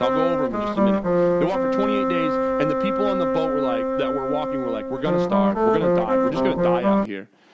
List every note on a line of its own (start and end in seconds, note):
0.00 0.50 C4
0.52 0.75 G#3
0.75 1.00 G3
1.03 1.51 F3
1.51 5.04 C4
5.05 5.29 F3
5.29 5.54 G3
5.54 5.79 A3
5.80 6.05 F3
6.06 6.32 C4
6.33 6.56 C3
6.56 6.81 F3
6.81 7.05 G3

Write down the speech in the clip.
I'll go over them in just a minute. They walked for 28 days, and the people on the boat were like, that were walking were like, we're going to starve. We're going to die. We're just going to die out here.